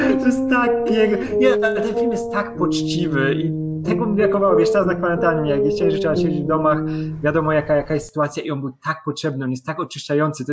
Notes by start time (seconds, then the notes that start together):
0.00 C4
0.61 A#3
1.28 G#3
1.93 A#3
2.55 D#3
3.86 F3
4.18 G3
4.48 A3
4.83 F3
5.16 A#3
5.45 G#3
5.79 G3
6.14 F3
6.43 D#3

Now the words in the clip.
To jest tak piękne. Nie, ten film jest tak poczciwy i tego mi brakowało, wiesz, teraz na kwarantannie, jak chciałem, że trzeba siedzieć w domach, wiadomo jaka, jaka jest sytuacja i on był tak potrzebny, on jest tak oczyszczający, to